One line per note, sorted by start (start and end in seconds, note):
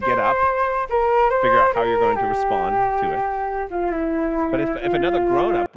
0.01 0.88 C5
0.89 1.29 A#4
1.29 1.73 C5
1.73 2.15 A#4
2.15 3.67 G4
3.70 3.91 F4
3.91 4.78 E4
4.80 5.66 F4